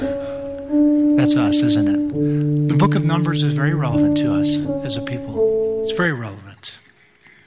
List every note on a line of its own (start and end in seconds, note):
0.00 0.69 C#4
0.69 2.11 D4
2.12 3.90 D3
3.91 4.62 D4
4.64 5.34 C#4
5.34 6.06 A3